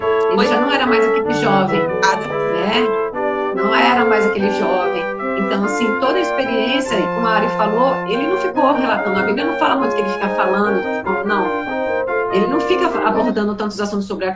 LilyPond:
<<
  \new Staff \with { instrumentName = "trumpet" } { \time 4/4 \tempo 4 = 144 cis''4 d''4 e''4 fis''4 | e''8 d''2 c''4 d''8~ | d''8 e''4 f''4 g''4.~ | g''8 e''4 f''4 g''4.~ |
g''8 a''2. g''8~ | g''8 gis''8 g''8 f''4 g''4 gis''8~ | gis''4. g''4 f''8 g''4~ | g''4 f''8 dis''8 d''4 c''8 d''16 dis''16 | }
  \new Staff \with { instrumentName = "horn" } { \time 4/4 a'4. gis'8 a'2 | gis'8 a'4 b'4 a'4 g'8~ | g'4. a'4 g'4 b'8~ | b'8 c''8 b'8 a'4 d''4 c''8~ |
c''2.~ c''8 cis''8~ | cis''8 c''8 ais'8 gis'4 cis''4.~ | cis''8 c''4 ais'4 gis'8 ais'4 | c''4. a'8 ais'2 | }
  \new Staff \with { instrumentName = "trombone" } { \time 4/4 e'4 d'4 cis'4 d'8 cis'8 | b4 a8 e'2 d'8~ | d'8 c'2 d'4 g'8~ | g'4. f'2 e'8~ |
e'8 f'2.~ f'8~ | f'8 dis'2 cis'8 dis'8 f'8~ | f'8 dis'4 cis'8 dis'8 f'8 g'8 f'8 | dis'4 f'2 g'8 dis'8 | }
  \new Staff \with { instrumentName = "tuba" } { \time 4/4 a4 b4 a4 d4 | e8 fis4 gis4 a4 b8~ | b8 c'4 a4 b4 g8~ | g8 c'4 d'8 c'8 ais4 c'8~ |
c'8 f2. ais8~ | ais8 c'4 cis'8 c'8 ais4 gis8~ | gis4. ais8 c'8 cis'8 dis'8 d'8 | c'8 ais8 a8 f8 ais8 c'8 dis'8 c'8 | }
>>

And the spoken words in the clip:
Ele já não era mais aquele jovem, né? Não era mais aquele jovem. Então, assim, toda a experiência, e como a Ari falou, ele não ficou relatando. A Bíblia não fala muito que ele fica falando, como, não. Ele não fica abordando tantos assuntos sobre a